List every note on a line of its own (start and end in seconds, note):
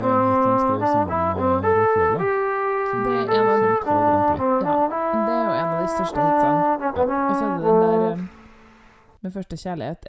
0.00 0.79 C4
0.79 1.07 D4
1.08 1.36 E4
1.37 1.62 C4
1.62 2.17 A4
2.18 3.27 G4
3.27 3.82 A4
3.85 4.37 D4
4.37 4.64 C4
4.64 4.90 D4
4.90 6.12 E4
6.12 6.79 D4
6.79 6.92 C#4
6.95 7.06 B3
7.06 7.60 C#4
7.60 8.15 A3